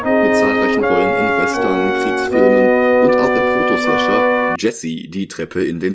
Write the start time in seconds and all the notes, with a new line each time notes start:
0.00 C4 D#4 D#5
0.06 G#4
0.80 C#4 F5
1.53 A#3 F#4 F#5
2.29 B3 D#5
3.07 D5
3.84 F#4 B4